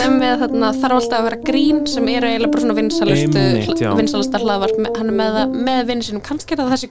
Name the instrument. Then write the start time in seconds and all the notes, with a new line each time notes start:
tuba
0.00 D4
0.49 C4
0.94 A#3
1.43 D#4
1.68 D4
1.92 C4
2.41 D4
2.90 E4
3.37 F4
3.66 E4
3.89 D4
4.12 C4
4.37 A#3
4.61 A3
4.84 A#3
5.08 G3
5.35 C4